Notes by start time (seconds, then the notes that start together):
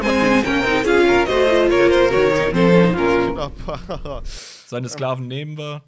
0.00 G#3 C4 C5 G#5
0.43 A#3 C#4 A#4 G5
0.63 C4 D#4
0.84 C#4 F4 G#4 F5
1.07 A#4
1.25 A3 F#4 C5 D#5
1.50 F4
1.69 A#3 A#4 C#5
1.90 C5
2.09 D#3 F#4 C#5
2.31 D#4
2.51 F3 C4 A4 C5
2.74 C#4
2.83 D#4
2.92 A#2 C#4 F4 A#4